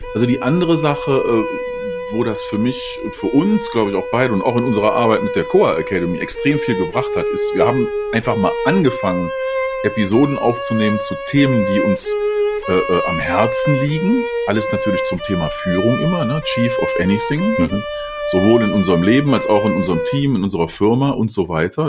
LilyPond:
\new Staff \with { instrumentName = "violin" } { \time 4/4 \tempo 4 = 95 b'1~ | b'4 ais'4 b'2~ | b'2 ais'4 gis'4~ | gis'4 ais'4 c''2 |
cis''2 c''4 gis'4 | cis''4 c''4 ais'4 c''4 | d''2 c''4 ais'8 c''8 | d''2~ d''8 c''4 b'8 | }